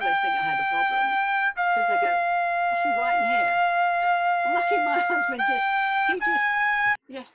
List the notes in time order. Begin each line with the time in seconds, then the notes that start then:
0.00 G5
1.56 F5
5.37 G5
6.20 G#5